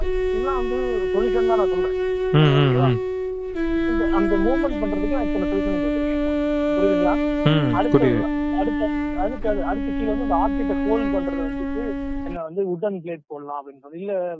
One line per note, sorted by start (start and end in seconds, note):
0.01 3.54 F#4
3.54 4.68 E4
4.68 9.39 D4
9.44 12.36 C#4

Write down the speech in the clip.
இதெல்லாம் வந்து சொல்யூஷன் தான் நான் சொல்றேன். இந்த அந்த மூவ்மெண்ட் பண்றதுக்கு நான் இத்தனை சொல்யூஷன் கொடுத்துருக்கேன் இப்போ. புரியுதுங்களா? அடுத்து அடுத்து அதுக்கு அது அடுத்து கீழே வந்து அந்த ஆப்ஜெக்ட ஹோல்ட் பண்றது வந்துட்டு என்ன வந்து உடன் பிளேட் போடலாம் அப்படின்றது இல்ல